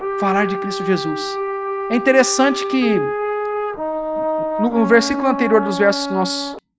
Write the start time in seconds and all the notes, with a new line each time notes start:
0.00 G4
2.80 G#4
3.76 D#4
4.70 C#4